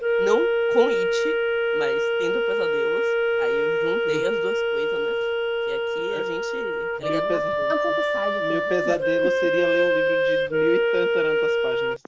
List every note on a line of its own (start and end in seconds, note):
0.00 7.00 A#4
7.01 8.99 D5
8.99 10.49 C5
10.50 11.96 A#4